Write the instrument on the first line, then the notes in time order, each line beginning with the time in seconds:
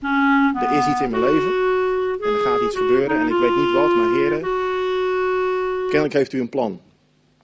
clarinet
0.02 C#4
0.53 B3
1.11 F#4
2.19 G#4
2.73 F#4
3.06 D#4
3.29 F4
4.40 F#4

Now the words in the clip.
er is iets in mijn leven. En er gaat iets gebeuren en ik weet niet wat, maar heren, kennelijk heeft u een plan.